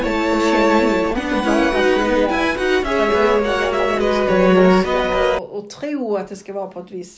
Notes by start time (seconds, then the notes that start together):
0.00 A3 E4 C#5 A5
1.14 B3 D4 B4 F#5
1.44 C#4 E4
1.71 D#4 F#4
2.01 B3 D#4
2.28 E4 G#5
2.56 D#4 F#4 F#5
2.82 C#4 G#4 C#5 E5
3.12 B3
3.38 A#3 F#5
3.45 F#4
3.72 E5
3.99 G#3 B4 D#5
4.27 F#3 C#5
4.55 A#4
4.83 B3 B4 D#5
5.13 A#3